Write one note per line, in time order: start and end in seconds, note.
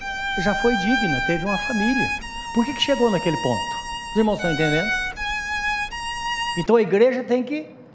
0.00 1.45 G5
1.45 2.20 G#5
2.21 4.38 A#5
4.38 5.12 F#5
5.16 5.90 G#5
5.90 6.64 A#5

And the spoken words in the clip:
já foi digna, teve uma família. Por que, que chegou naquele ponto? Os irmãos estão entendendo? Então a igreja tem que